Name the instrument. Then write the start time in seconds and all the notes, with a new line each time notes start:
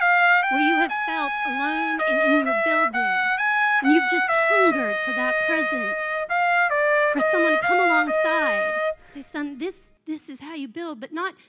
trumpet
0.00 F5
0.42 G5
0.89 G#5
1.98 D#5
2.45 E5
2.93 F#5
3.37 G#5
3.83 F#5
4.28 E5
4.71 D#5
6.29 F5
6.69 D5
7.18 D#5
7.61 F5
8.07 D#5